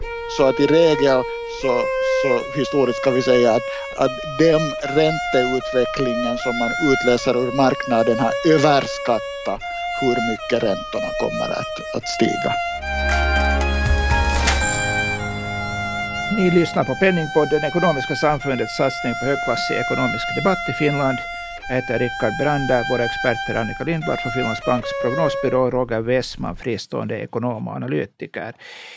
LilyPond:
\new Staff \with { instrumentName = "violin" } { \time 4/4 \tempo 4 = 75 ais'2 c''4 cis''4~ | cis''4 dis''4 f''4 dis''4 | f''4 cis''2. | f''4 dis''2 f''4 |
g''4 gis''4 g''4 f''4~ | f''4 g''2 f''4~ | f''2. g''4~ | g''2 f''8. dis''16 cis''4 | }